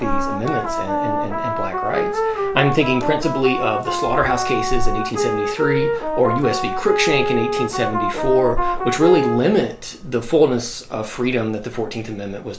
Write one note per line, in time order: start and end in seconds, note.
0.00 0.43 C#4
0.44 0.64 F#4
0.64 0.86 E4
0.86 1.29 D4
1.30 1.72 E4
1.72 1.93 F#4
1.93 2.14 G#4
2.14 2.36 A4
2.36 2.57 G4
2.57 2.78 F#4
2.79 3.00 E4
3.00 3.21 D4
3.21 3.43 E4
3.43 3.84 F#4
3.84 4.27 F4
4.27 5.13 F#4
5.15 5.57 G#4
5.57 5.99 A#4
6.02 6.23 D#4
6.23 6.42 F4
6.42 6.84 F#4
6.84 7.70 G#4
7.72 7.93 F#4
7.93 8.14 F4
8.16 8.56 D#4
8.56 8.78 F4
8.79 8.99 F#4
8.99 9.42 G#4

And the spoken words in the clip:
these amendments and, and, and, black rights. I'm thinking principally of the slaughterhouse cases in 1873 or U.S. v. Cruikshank in 1874, which really limit the fullness of freedom that the 14th Amendment was